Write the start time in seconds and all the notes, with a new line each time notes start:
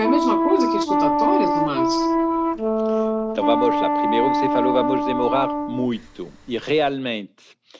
0.00 E4
0.85 D4
1.71 E4
2.55 A3
3.36 D4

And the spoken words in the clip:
É a mesma coisa que escutatória, Tomás? Então vamos lá. Primeiro você falou vamos demorar muito. E realmente,